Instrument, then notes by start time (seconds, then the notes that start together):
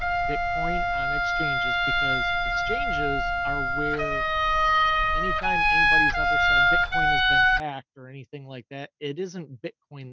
oboe
0.00 F5
3.98 D#5
5.42 G#5
6.13 F5
6.91 F#5